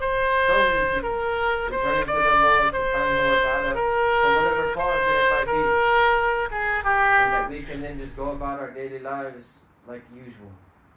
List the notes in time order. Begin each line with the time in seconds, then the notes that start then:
0.00 C5
1.02 A#4
1.71 C5
2.06 D5
2.72 C5
3.74 A#4
4.78 C5
5.46 A#4
6.51 G#4
6.83 G4